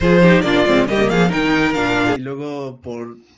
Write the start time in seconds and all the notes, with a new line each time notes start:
0.00 F3 F4 G#4 C5
0.21 D#4 G4
0.41 A#3 D4 F4 D5
0.66 G#3 C4
0.88 G3 A#3 G4 D#5
1.09 F3 G#4 F5
1.28 D#3 D#4 A#4 G5
1.73 A#2 D4 F5
2.06 G#4